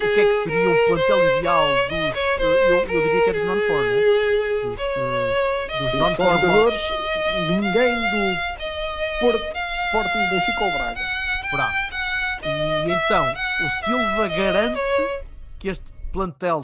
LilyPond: \new Staff \with { instrumentName = "violin" } { \time 4/4 \tempo 4 = 126 gis'4 ais'4 c''4 cis''4 | dis''8 cis''8 c''4 ais'4 gis'4~ | gis'2 cis''2 | dis''4 f''4 dis''2 |
f''2 dis''2 | f''2. fis''4 | g''4 fis''4 dis''4 e''4 | fis''4 e''4 dis''4 cis''4 | }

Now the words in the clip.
o que é que seria um plantel ideal dos. Uh, eu, eu diria que é dos non-4, não é? Dos, dos non-4. jogadores, ninguém do Porto, Sporting, Benfica ou Braga. Pronto. E então o Silva garante que este plantel